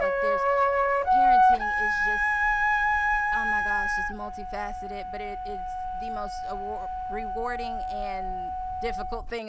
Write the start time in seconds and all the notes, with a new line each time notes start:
0.00 C#5
1.04 F#5
1.59 G#5
4.11 F#5